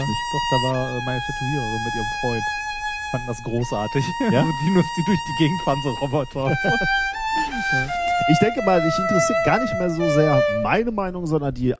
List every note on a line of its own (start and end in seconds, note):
0.00 0.71 A#5
0.73 3.59 G#5
3.61 6.45 A#5
6.45 7.13 G5
7.13 7.49 A5
7.51 7.86 G5
7.87 8.57 F5
8.57 9.99 E5
9.99 10.70 D5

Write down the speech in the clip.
ja. nicht. Doch, da war äh, meine Tätowiererin mit ihrem Freund. Fanden das großartig. Ja? so Dinos, die durch die Gegend fahren, so Roboter. so. Ich denke mal, dich interessiert gar nicht mehr so sehr meine Meinung, sondern die